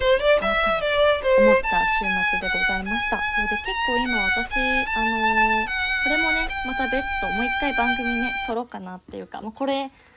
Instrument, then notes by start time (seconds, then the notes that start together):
violin
0.00 C5
0.19 D5
0.41 E5
0.80 D5
1.22 C5
1.63 A5
2.03 G#5
2.41 F#5
2.85 G#5
3.64 A#5
4.05 F#5
4.50 G#5
4.86 A5
5.66 F#5
6.49 G5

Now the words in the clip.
改めて思った週末でございました。そうで結構今私あのーこれもねまた別途もう一回番組ね撮ろうかなっていうか、まあ、これ